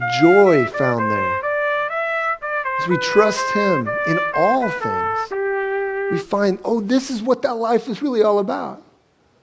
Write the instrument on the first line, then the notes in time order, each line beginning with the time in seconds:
trumpet
0.00 F5
0.45 E5
0.73 D5
0.98 C5
1.42 D5
1.89 E5
2.41 D5
2.64 C5
2.89 B4
3.36 C5
3.85 D5
4.33 C5
4.61 B4
4.80 A4
5.30 G4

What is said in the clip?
joy found there. As we trust him in all things, we find, oh, this is what that life is really all about.